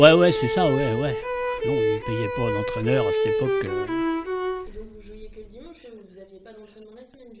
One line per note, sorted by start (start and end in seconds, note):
0.00 1.22 A4
1.22 1.60 B4
1.60 2.01 A4
2.01 2.83 B4
2.83 3.45 A4
3.45 3.65 G4
3.67 3.87 F#4
3.87 4.25 E4
4.25 4.66 F#4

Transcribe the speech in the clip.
Ouais, ouais, c'est ça, ouais, ouais. Non, ils ne payaient pas d'entraîneur à cette époque. Euh. Et donc vous jouiez que le dimanche ou vous n'aviez pas d'entraînement la semaine du